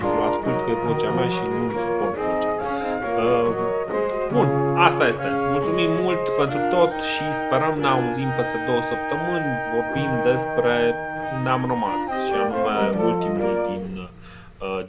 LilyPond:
<<
  \new Staff \with { instrumentName = "flute" } { \time 4/4 \tempo 4 = 139 ais'4 dis''2. | cis''4 dis''4 f''2 | dis''2 cis''2 | f''4 dis''2 f''4 |
g''2 gis''4 g''4~ | g''1~ | g''2~ g''8 gis''8 ais''4 | g''4 f''8 dis''8 d''8 dis''8 d''4 | }
  \new Staff \with { instrumentName = "saxophone" } { \time 4/4 f'4 ais'2.~ | ais'4 gis'2 cis''4~ | cis''4 c''4 gis'2 | cis''2 c''4 ais'4~ |
ais'1~ | ais'1~ | ais'1 | dis''8 d''8 c''8 ais'8 a'4 ais'4 | }
  \new Staff \with { instrumentName = "horn" } { \time 4/4 d'4 dis'8 f'8 fis'2 | f'4 dis'4 cis'8 dis'8 f'4 | ais'4 gis'8 fis'8 f'2 | gis'2. f'4 |
dis'2 f'4 dis'4~ | dis'1~ | dis'2.~ dis'8 f'8 | g'4 c'4 f'2 | }
  \new Staff \with { instrumentName = "double bass" } { \time 4/4 gis4 fis4 dis8 f8 fis8 gis8 | ais4 c'4 cis'8 c'8 ais8 gis8 | fis4 gis4 cis2 | cis'4 gis2 d'4 |
dis'2 d'4 dis'4~ | dis'2. dis4~ | dis2 dis'4. d'8 | c'8 ais8 a8 g8 f4 ais4 | }
>>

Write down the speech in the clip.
să-l ascult, că e vocea mea și nu-mi suport vocea. Uh, bun, asta este. Mulțumim mult pentru tot și sperăm ne auzim peste două săptămâni. Vorbim despre unde am rămas și anume ultimul din, uh,